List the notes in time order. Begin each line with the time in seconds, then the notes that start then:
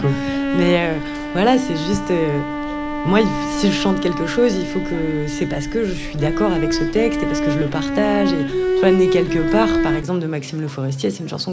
0.00 C#4
0.80 D4
6.20 E4
6.94 D4
7.72 C#4
8.49 F#4
9.27 E4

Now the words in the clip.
coup. Mais euh, voilà, c'est juste. euh, moi, si je chante quelque chose, il faut que c'est parce que je suis d'accord avec ce texte et parce que je le partage. Et tu vois, Né quelque part, par exemple, de Maxime Le Forestier, c'est une chanson